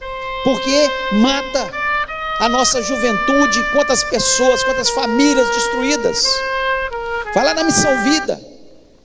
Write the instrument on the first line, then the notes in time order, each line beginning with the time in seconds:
oboe
0.00 C5
1.72 D5
2.07 D#5
2.75 D5
4.16 C5
4.84 A#4
6.23 C5
6.90 A#4
7.24 G#4
7.58 G4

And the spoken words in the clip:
porque mata a nossa juventude, quantas pessoas, quantas famílias destruídas. Vai lá na Missão Vida,